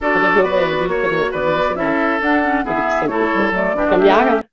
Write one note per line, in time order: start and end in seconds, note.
0.00 0.42 D4
0.00 1.75 F#4
0.00 0.44 A4
0.00 0.88 D5
0.42 0.87 B3
0.42 0.88 B4
0.87 1.31 A#3
0.87 1.32 C#5
0.87 1.31 C#5
1.31 1.75 B3
1.31 1.75 B4
1.31 1.75 D5
1.75 2.19 C#4
1.75 2.20 E4
1.75 2.64 A4
1.75 2.20 E5
2.20 2.42 D4
2.20 2.64 D4
2.20 2.65 F#5
2.43 2.64 C#4
2.64 3.08 B3
2.64 3.08 E4
2.64 3.08 G#4
2.64 3.07 E5
3.07 3.30 A3
3.07 3.53 E4
3.07 3.76 A4
3.07 3.51 C#5
3.34 3.51 G3
3.51 3.73 F#3
3.51 3.74 A3
3.51 3.98 D5
3.74 3.86 E3
3.74 4.18 D4
3.74 3.86 G4
3.86 3.98 D3
3.86 3.97 F#4
3.98 4.41 A3
3.98 4.41 G4
3.98 4.41 E5
4.19 4.41 C#4